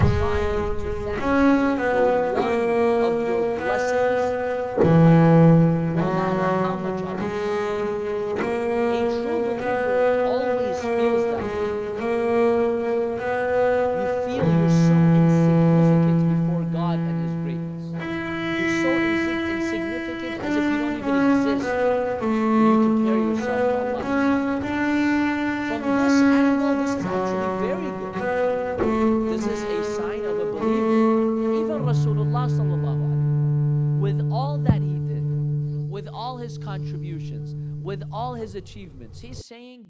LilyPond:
\new Staff \with { instrumentName = "double bass" } { \time 4/4 \tempo 4 = 50 gis4 cis'8 b8 ais4 b4 | e4 fis4 gis4 ais4 | b4 ais8 gis8 ais4 b4 | e2. e'4~ |
e'4 d'8 cis'8 b8 a4 b8 | cis'8 d'4 cis'4 fis4 b8 | a8 gis4 a4 d4.~ | d1 | }